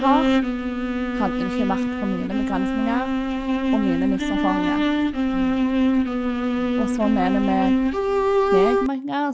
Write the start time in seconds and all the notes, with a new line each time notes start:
0.00 C4
0.42 B3
2.30 C4
4.19 D4
5.13 C4
6.05 B3
7.00 C4
7.93 G4